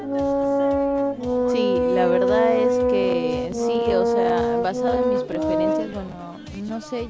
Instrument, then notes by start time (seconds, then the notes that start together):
horn
0.00 C#4
1.16 B3
3.50 A#3
4.68 B3
5.28 D#4